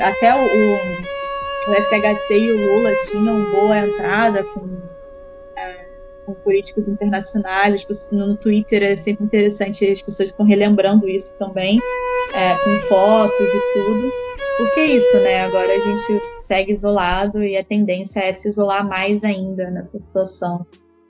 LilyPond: \new Staff \with { instrumentName = "violin" } { \time 4/4 \tempo 4 = 117 c''2 cis''2~ | cis''4 c''4 gis'2~ | gis'4 cis''2.~ | cis''1~ |
cis''1~ | cis''2. b'4 | cis''4 b'2. | cis''4 b'4 ais'2 | }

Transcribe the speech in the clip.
Até o, o, o, FHC e o Lula tinham boa entrada com, é, com políticos internacionais. No Twitter é sempre interessante, as pessoas estão relembrando isso também, é, com fotos e tudo. Porque é isso, né? Agora a gente segue isolado e a tendência é se isolar mais ainda nessa situação.